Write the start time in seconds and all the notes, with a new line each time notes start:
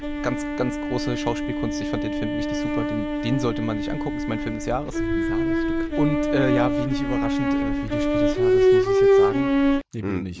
0.00 D4
4.93 E4
5.90 D4
6.89 C#4
7.90 D4
8.35 F#4
8.84 G4
9.31 C#4